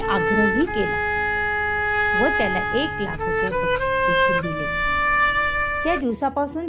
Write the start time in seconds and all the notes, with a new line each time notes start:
0.00 A4
0.66 G#4
3.18 A4
3.50 B4
3.79 C5
4.42 D5